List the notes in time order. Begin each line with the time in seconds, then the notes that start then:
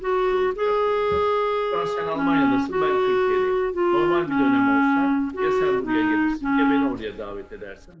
0.00 F#4
0.55 G#4
2.14 C#4
2.69 F#4
3.73 F4
4.25 C#4
5.33 F#4
5.82 D#4
6.40 C#4